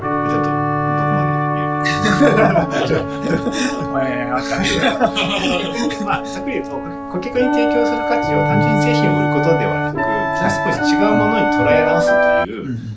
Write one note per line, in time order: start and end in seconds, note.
0.00 2.54 D3
0.00 2.54 F#4
0.00 11.62 A4
0.00 2.55 D5
2.54 7.39 A3
2.54 7.42 C#4
2.54 7.38 E5
7.38 8.23 D4
7.38 9.94 D4
7.38 9.92 F#5
8.24 9.93 D3
9.94 10.79 C#4
9.94 10.78 E4
9.94 10.77 A5
10.77 12.05 D4
10.77 11.63 D4
10.77 12.04 F#5
11.63 12.45 B3
11.63 12.45 D5
12.05 12.45 E4
12.05 12.45 G5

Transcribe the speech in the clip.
ちょっとどこまで言うかまあ、ざっくり言うと、顧客に提供する価値を単純に製品を売ることではなく、もう少し違うものに捉え直すという、